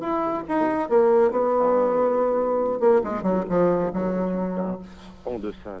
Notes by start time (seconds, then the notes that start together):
0.00 E4
0.48 D#4
0.89 A#3
1.31 B3
2.80 A#3
3.03 G#3
3.22 F#3
3.49 F3
3.93 F#3